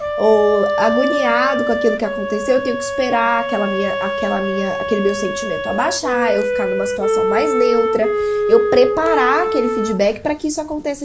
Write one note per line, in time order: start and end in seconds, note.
0.00 2.00 D5
2.00 6.00 C#5
6.02 7.00 B4
7.00 8.00 A4
8.00 9.00 G#4
9.00 10.00 A4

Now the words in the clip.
ou agoniado com aquilo que aconteceu, eu tenho que esperar aquela minha, aquela minha, aquele meu sentimento abaixar, eu ficar numa situação mais neutra, eu preparar aquele feedback para que isso aconteça